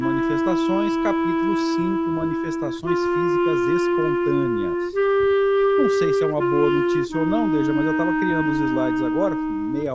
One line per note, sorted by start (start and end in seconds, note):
0.00 2.80 E4
2.84 4.92 F4
4.92 6.33 G4
6.37 7.07 F4
7.08 9.86 D#4